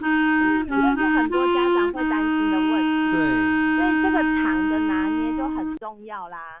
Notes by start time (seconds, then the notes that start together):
0.00 D#4
0.68 C#4
0.95 D#4
1.29 F4
1.93 D#4